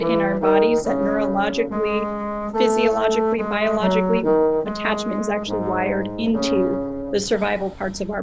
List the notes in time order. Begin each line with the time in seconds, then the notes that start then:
0.00 E3
0.40 D#3
0.83 C#3
1.70 G#3
2.52 A3
3.37 G#3
3.80 F#3
4.23 D#3
4.64 G#3
5.47 G#2
6.33 C#3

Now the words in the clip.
in our bodies that neurologically, physiologically, biologically, attachment is actually wired into the survival parts of our